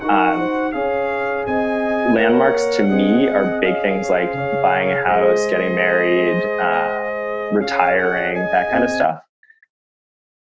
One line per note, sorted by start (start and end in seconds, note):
0.00 0.73 D#4
0.00 0.73 F#4
0.00 0.37 A#4
0.00 0.72 F#5
0.37 0.73 C5
0.72 1.46 C#4
0.72 2.17 G#4
0.72 1.47 C#5
0.72 1.44 F5
1.46 2.16 C4
1.46 2.19 D#5
1.46 2.17 G#5
2.16 2.88 A#3
2.16 2.88 A#4
2.16 2.88 C#5
2.16 3.62 F#5
2.88 3.62 C4
2.88 9.03 G#4
2.88 3.97 D#5
3.62 4.33 C#4
3.62 5.07 F5
4.01 4.17 C#5
4.17 4.35 C5
4.33 5.05 C#3
4.33 5.05 C#5
5.05 7.58 G#3
5.05 7.58 C5
5.05 7.60 D#5
7.58 8.67 C#4
7.58 8.33 C#5
7.58 7.97 F5
7.97 8.33 F#5
8.33 9.04 D#5
8.33 9.04 G#5
8.71 9.04 C4